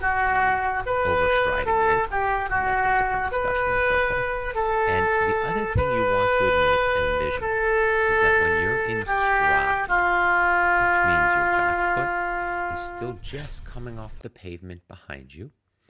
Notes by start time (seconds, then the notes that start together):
0.00 F#4
0.86 B4
1.65 A4
2.10 G4
2.49 F#4
3.31 B4
4.54 A4
5.76 B4
7.40 A4
9.06 G4
9.87 F4